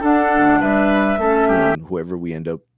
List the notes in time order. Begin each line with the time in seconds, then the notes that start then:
0.00 D4 A4 F#5
0.60 G3 B4 E5
1.17 A3 C#4 A4
1.48 G4